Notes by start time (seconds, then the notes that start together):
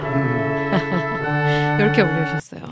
0.00 C#3 E4 A4 E5
1.21 D3 D4 F#5
1.84 C#4